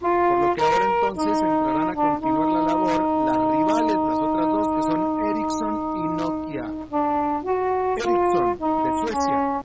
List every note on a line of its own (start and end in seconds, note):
0.01 0.56 F4
0.57 1.12 A#4
1.14 1.93 D#4
1.93 2.18 D4
2.18 6.86 D#4
6.88 7.42 D4
7.42 7.97 F#4
8.00 8.55 F4
8.57 9.09 D#4
9.09 9.62 C#4